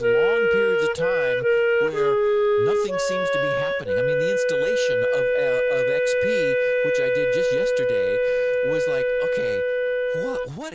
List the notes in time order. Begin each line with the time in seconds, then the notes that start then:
0.00 A#4
0.97 B4
1.42 A#4
1.92 G#4
2.87 C#5
3.85 B4